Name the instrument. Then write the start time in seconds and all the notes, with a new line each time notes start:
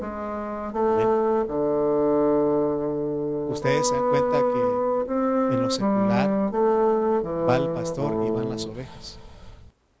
bassoon
0.00 G#3
0.72 A3
1.48 D3
3.60 B3
5.07 C4
5.79 G3
6.51 A3
7.22 E3
7.97 A2